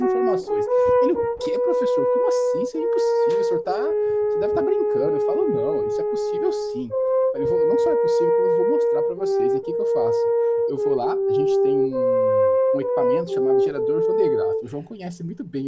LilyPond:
\new Staff \with { instrumentName = "horn" } { \time 4/4 \tempo 4 = 131 fis'4 gis'8 b'4 ais'8 b'4~ | b'2 ais'2 | gis'1~ | gis'2. c''4 |
ais'1 | g'4 ais'2~ ais'8 gis'8 | g'2 c''2 | b'4 g'4 a'2 | }